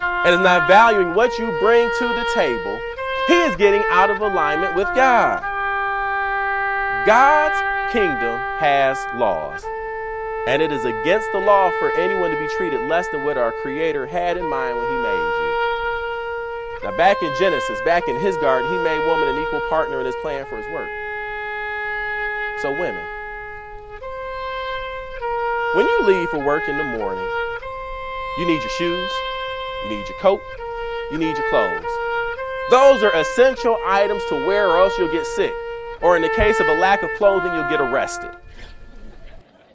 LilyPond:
\new Staff \with { instrumentName = "oboe" } { \time 4/4 \tempo 4 = 50 f'4 ais'4. c''8 a'8 g'8 | f'8 g'2.~ g'8 | a'1 | ais'2 c''4 ais'4~ |
ais'4 gis'2. | c''4 ais'4 gis'8 ais'8 c''4~ | c''4. ais'8 a'8 ais'8 c''4 | ais'2 a'4 f'4 | }